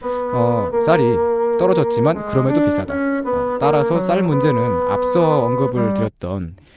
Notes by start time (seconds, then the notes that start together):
0.01 B3
0.71 A#3
2.13 G#3
2.47 D4
2.87 C#4
3.24 B3
3.60 A#3
3.92 F#3
4.29 B3
5.75 G3